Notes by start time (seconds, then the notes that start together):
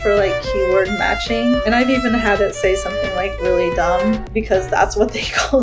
0.00 E5
0.22 D5
0.43 C5
0.85 F5
1.27 D5
1.69 E5
2.54 D5
3.38 B4
3.78 C5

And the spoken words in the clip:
for like keyword matching. And I've even had it say something like really dumb because that's what they call